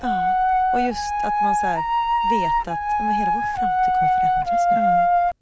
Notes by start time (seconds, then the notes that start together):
0.00 F#5
0.89 G#5
1.75 A#5
2.67 G#5
3.55 F#5
4.44 F5